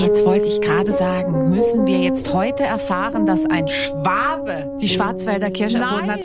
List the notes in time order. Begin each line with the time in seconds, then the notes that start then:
0.00 G#3
0.89 C#4
1.33 C4
1.56 A#3
1.76 C4
2.25 C#4
3.13 D#4
3.54 C#4
4.88 F#3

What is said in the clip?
Jetzt wollte ich gerade sagen, müssen wir jetzt heute erfahren, dass ein Schwabe die Schwarzwälder Kirsche erfunden hat?